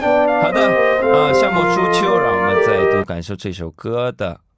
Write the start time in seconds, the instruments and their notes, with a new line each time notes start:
0.00 tuba B3, trombone D4, horn D5, trumpet G5
0.27 trumpet F5
0.50 tuba C4, trombone G4, horn C5, trumpet D#5
0.75 tuba A#3
0.99 tuba A3, trombone C4, trumpet F5
1.28 tuba G3
1.52 tuba F3, trombone F4, horn A#4
1.76 horn A4, trumpet D#5
2.02 tuba A#3, horn A#4, trumpet D5
2.52 tuba A3, trombone G4
2.77 tuba G3, trumpet D#5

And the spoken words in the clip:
好的，啊、夏末初秋，让我们再度感受这首歌的